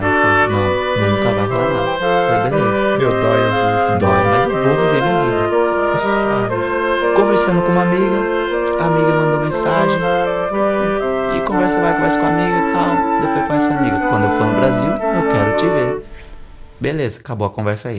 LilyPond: <<
  \new Staff \with { instrumentName = "flute" } { \time 4/4 \tempo 4 = 120 d''2. e''8 f''16 g''16 | f''4 d''4 dis''4 f''4 | g''8 f''8 dis''4 f''8 dis''8 d''4 | dis''4 c''4 d''4 c''4~ |
c''4 d''2 c''4 | f''8 d''4. e''4 fis''4~ | fis''4 a''4. g''8 fis''4~ | fis''4 e''4. d''4. | }
  \new Staff \with { instrumentName = "oboe" } { \time 4/4 a'4 b'2 c''4~ | c''4 b'4 c''2 | d''4 c''2 ais'4~ | ais'4 c''4. ais'8 a'4 |
c''4. ais'4. c''4~ | c''4 b'4 c''4 a'4~ | a'1 | b'2 a'2 | }
  \new Staff \with { instrumentName = "clarinet" } { \time 4/4 fis'2 g'2 | a'4 g'2 gis'4 | g'2 f'2 | g'4 f'2.~ |
f'2.~ f'8 g'8 | a'4 g'2 d'4~ | d'4 e'8 d'8 e'4 d'4~ | d'2 cis'4 fis'4 | }
  \new Staff \with { instrumentName = "bassoon" } { \time 4/4 d'4 b4 g4 e4 | f4 g4 c'2 | b4 c'8 ais8 a4 ais8 gis8 | g4 a4 ais4 f4 |
a4 ais2 a8 g8 | f4 g4 c4 d4 | d'4 cis'2 d'8 cis'8 | b8 a8 g4 a4 d4 | }
>>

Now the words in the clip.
Ela falou, não, nunca vai rolar nada. Falei, beleza. Meu, dói ouvir isso. não Dói, mas eu vou viver minha vida. Ai. conversando com uma amiga, a amiga mandou mensagem. E conversa vai, conversa com a amiga e tal. Eu falei pra essa amiga, quando eu for no Brasil, eu quero te ver. Beleza, acabou a conversa aí.